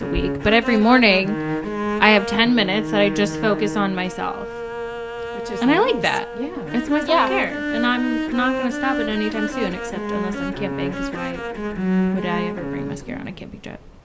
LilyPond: \new Staff \with { instrumentName = "cello" } { \time 4/4 \tempo 4 = 148 cis4 cis'8 c'8 ais8 gis8 dis4 | gis4 ais4 dis2~ | dis2 ais2~ | ais1~ |
ais8 dis'8 d'8 c'4 d'4 dis'8~ | dis'8 c'4 d'4 dis'8 d'8 c'8 | ais8 gis4 cis'8 cis4 cis'8 c'8 | ais8 gis8 fis4 gis4 cis4 | }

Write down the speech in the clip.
a week. But every morning, I have 10 minutes that I just focus on myself. which is and I like that. Yeah, It's my self care. And I'm not going to stop it anytime mm-hmm. soon, except unless I'm camping, because why would I ever bring mascara on a camping trip?